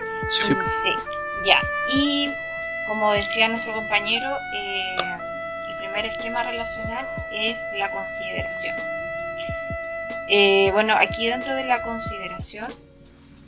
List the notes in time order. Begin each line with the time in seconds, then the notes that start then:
0.00 A4
1.05 D5
2.04 E5
4.14 F#5
5.18 E5